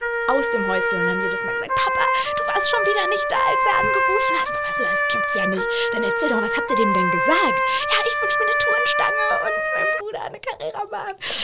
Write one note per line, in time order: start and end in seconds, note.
0.01 1.67 A#4
1.69 2.24 C5
2.25 3.34 D5
3.34 4.44 C5
4.44 5.56 D5
5.57 6.68 A#4
6.68 7.79 C5
7.79 9.44 D5
9.44 9.99 D#5